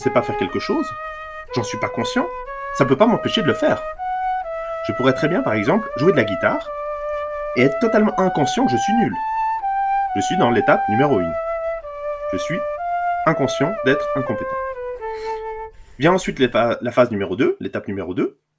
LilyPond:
\new Staff \with { instrumentName = "flute" } { \time 4/4 \tempo 4 = 122 gis'4 dis''2 b'4~ | b'4 cis''4 dis''2 | fis''4 e''2~ e''8 cis''8 | d''8 e''4 d''2 e''8~ |
e''8 fis''4 g''4 a''4 g''8~ | g''8 fis''4 g''4 e''4. | d''2 f''4 e''4 | d''4 c''4 b'8 a'4. | }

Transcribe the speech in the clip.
sais pas faire quelque chose, j'en suis pas conscient, ça ne peut pas m'empêcher de le faire. Je pourrais très bien, par exemple, jouer de la guitare et être totalement inconscient que je suis nul. Je suis dans l'étape numéro 1. Je suis inconscient d'être incompétent. Vient ensuite la phase numéro 2, l'étape numéro 2,